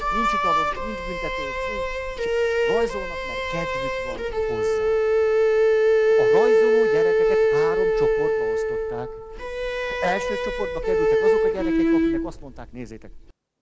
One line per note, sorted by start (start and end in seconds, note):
0.00 0.72 D5
0.76 2.18 C5
2.18 2.89 A#4
2.89 4.15 C5
4.17 4.32 A#4
4.32 9.38 A4
9.38 10.83 B4
10.83 11.55 A4
11.58 12.30 E4